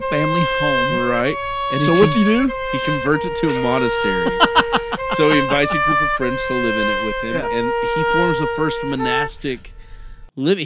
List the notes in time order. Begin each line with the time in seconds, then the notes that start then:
0.00 C5
1.23 C#5
2.48 C5
3.12 A#4
4.97 C5
5.61 D5
6.20 C5
7.41 A#4
8.98 A4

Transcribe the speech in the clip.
family uh, home. right? And So he what's con- he do? he converts it to a monastery. so he invites a group of friends to live in it with him, Yeah. and he forms the first monastic living.